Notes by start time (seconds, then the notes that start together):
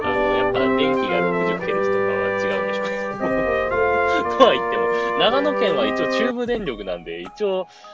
0.00 B3 D4 G4 D5
0.54 C4 E5
0.82 F5
0.96 G5
1.08 F3 A4 F5
1.32 E5
1.58 G3 G4 B4 D5
3.19 C4 C5 D#5
3.44 A#3
3.70 A3 F4 F5
4.23 A#3 A#4 D5
5.28 G3 G4 B4
5.79 C4 C5 D#5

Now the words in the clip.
あの、やっぱ電気が 60Hz とかは違うんでしょうね とは言っても、長野県は一応中部電力なんで、一応、